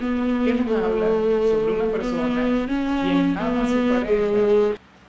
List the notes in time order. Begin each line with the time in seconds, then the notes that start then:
0.00 B3
0.67 A3
2.01 B3
2.67 C#4
3.40 B3
4.05 G#3